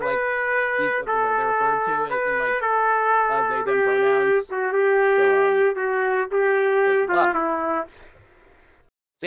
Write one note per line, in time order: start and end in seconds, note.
0.00 1.05 B4
1.06 2.10 A4
2.10 2.61 B4
2.61 3.66 A4
3.66 4.44 G4
4.50 4.72 F#4
4.72 5.75 G4
5.75 6.28 F#4
6.31 7.08 G4
7.08 7.34 F4
7.34 7.87 E4